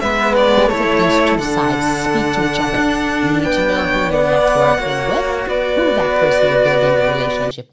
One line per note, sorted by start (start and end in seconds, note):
0.00 0.69 G#3
0.00 0.70 B3
0.00 0.68 B4
0.00 0.34 E5
0.35 0.68 D5
0.68 1.37 A3
0.68 1.39 E4
0.68 3.40 A4
0.68 1.37 C#5
1.37 2.74 D3
1.37 4.10 D4
1.37 3.42 F#5
2.76 3.43 D4
3.43 4.78 B3
3.43 3.77 B4
3.43 4.11 G5
3.77 4.10 C#5
4.10 4.78 B3
4.10 4.78 D5
4.10 5.49 F#5
4.78 5.46 A#3
4.78 7.51 F#4
4.78 5.48 C#5
5.47 7.51 B3
5.47 7.51 B4
5.47 7.51 D5